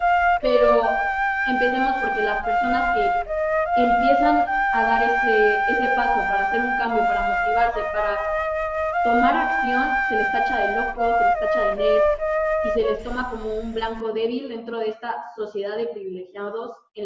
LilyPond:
\new Staff \with { instrumentName = "flute" } { \time 4/4 \tempo 4 = 148 f''4 d''4 g''2~ | g''2 f''2 | dis''4 f''2 g''4~ | g''1~ |
g''4 f''2 dis''4~ | dis''2 f''4 g''4~ | g''2. f''4 | dis''4 d''4 dis''4. cis''8 | }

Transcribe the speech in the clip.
pero empecemos porque las personas que empiezan a dar ese, ese paso para hacer un cambio, para motivarse, para tomar acción, se les tacha de locos, se les tacha de nerds y se les toma como un blanco débil dentro de esta sociedad de privilegiados en